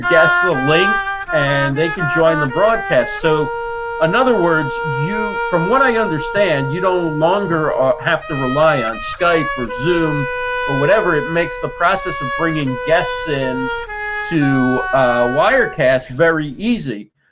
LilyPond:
\new Staff \with { instrumentName = "oboe" } { \time 4/4 \tempo 4 = 121 f'4 g'4. f'8 dis'8 gis'8 | f'8 d'8 ais'8 g'8 gis'8 ais'4.~ | ais'1~ | ais'1~ |
ais'8 dis''4 e''8 dis''8 cis''4 b'8~ | b'1 | cis''4. b'4. ais'4 | gis'4 fis'2. | }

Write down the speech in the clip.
guests a link and they can join the broadcast. So, in other words, you, from what I understand, you no longer uh, have to rely on Skype or Zoom or whatever. It makes the process of bringing guests in to uh, Wirecast very easy.